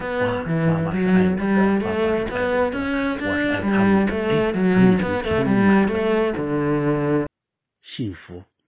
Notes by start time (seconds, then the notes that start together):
0.00 B3
0.45 E3
0.92 F#3
1.38 G3
1.81 A3
2.30 B3
2.72 C#4
3.19 D4
3.62 G3
4.10 A3
4.54 F#3
5.02 B3
5.24 A3
5.45 G3
5.88 A3
6.37 D3